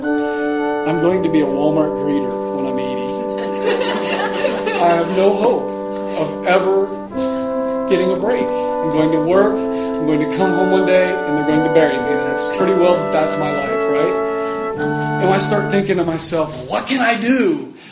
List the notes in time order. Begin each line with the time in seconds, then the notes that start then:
0.00 D4 A4 F#5
1.09 G3 B4 G5
7.10 C4 E4 C5
8.21 B3 D4 B4
9.28 C4 E4 A4
10.38 D4 F#5
10.93 C#4
11.48 B3 B4
12.02 A3
12.56 G3 E5
13.64 A3 C#4 A4
14.73 D3 A3 F#5